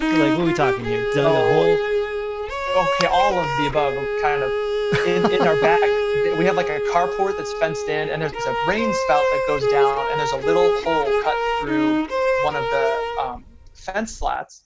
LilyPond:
\new Staff \with { instrumentName = "violin" } { \time 4/4 \tempo 4 = 144 dis'4 f'8 g'8 gis'2~ | gis'2 cis''4. c''8 | ais'4 gis'2.~ | gis'1~ |
gis'1 | ais'4 c''2 gis'4 | ais'4 gis'4 ais'8 gis'8 ais'4 | dis'4 c''4 ais'2 | }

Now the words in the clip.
Like what are we talking here? Dug a hole? Okay all of the above kind of. In, in our back we have like a carport that's fenced in and there's a rain spout that goes down and there's a little hole cut through one of the um, fence slats.